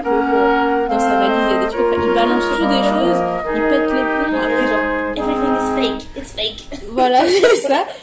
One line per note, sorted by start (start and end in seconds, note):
0.00 0.88 A#3
0.00 0.84 C#4
0.00 0.89 A#4
0.00 0.88 F#5
0.84 1.74 A3
0.84 1.70 C4
0.84 1.71 C5
0.84 1.28 F5
1.28 1.71 D#5
1.71 2.15 A#3
1.71 2.57 F4
1.71 3.42 A#4
1.71 2.57 C#5
2.15 2.58 G#3
2.57 3.02 G3
2.57 3.43 A#3
2.57 4.30 D#5
3.02 3.42 F3
3.42 4.28 D#3
3.42 5.15 D#4
3.42 3.88 G#4
3.88 4.31 G4
4.30 5.15 G#3
4.30 5.17 G#4
4.30 5.14 C5
5.14 6.00 G#2
5.14 6.02 C4
5.14 6.02 D#4
5.14 6.00 G#4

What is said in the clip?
que euh, dans sa valise il y a des trucs, enfin il balance tout des Ouais, choses, il pète les plombs, après genre, everything is fake, it's fake. voilà c'est ça,